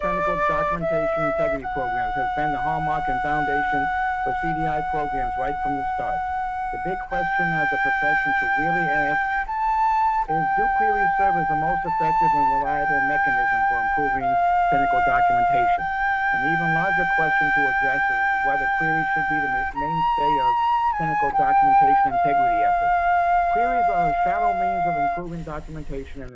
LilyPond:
\new Staff \with { instrumentName = "flute" } { \time 4/4 \tempo 4 = 76 d''4 e''4 fis''2~ | fis''1~ | fis''4 g''2. | a''4 g''2 a''4 |
g''2 f''2 | g''1~ | g''4 ais''4. gis''8 g''4 | f''1 | }